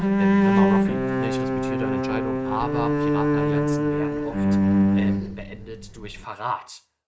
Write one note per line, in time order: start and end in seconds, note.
0.00 0.87 G3
0.88 2.60 C3
2.60 4.33 D3
4.33 5.20 G2